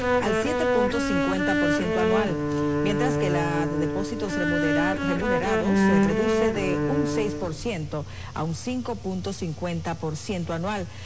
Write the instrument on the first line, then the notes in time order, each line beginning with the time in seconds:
cello
0.00 B3
0.23 A3
0.45 B3
0.91 C#4
1.36 D4
1.82 A3
2.26 D3
4.28 D4
4.97 C#4
5.20 B3
5.44 A3
5.64 G3
6.09 A3
6.55 D3